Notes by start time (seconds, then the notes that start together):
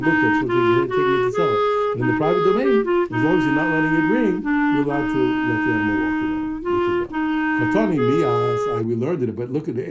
0.00 D#4
0.46 F4
0.87 F#4
1.31 G#4
1.98 D#4
2.19 G#4
2.62 G4
2.84 F4
3.10 D#4
4.41 D4
4.86 D#4
6.62 F4
7.09 D#4
7.94 G#4